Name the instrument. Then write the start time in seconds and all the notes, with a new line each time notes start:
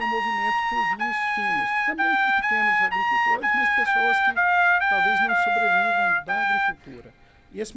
trumpet
0.00 A#5
0.98 G#5
1.97 G5
2.42 G#5
2.91 A#5
3.41 G#5
3.85 G5
4.35 F5
4.80 G5
5.28 F5
6.27 G5